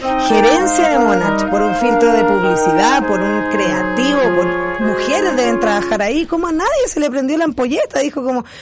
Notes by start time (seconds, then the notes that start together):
0.00 C4 D#4 D#5 G5
0.29 A#3 D5
0.59 G#3 C5 F5
0.90 A#3 D4 A#4
1.20 G3 D#4 D#5
1.46 G#3 C5 F5
1.78 A#3 D4 A#4
2.41 D#3 D#4 G5
3.00 G#3 G#4 C5
3.61 F#3
4.19 F3 F4 C#5
4.79 G#3 F#4 C5
5.12 D#4
5.37 C#3 F4 C#5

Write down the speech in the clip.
gerencia de Monarch, por un filtro de publicidad, por un creativo, por mujeres deben trabajar ahí, como a nadie se le prendió la ampolleta, dijo como,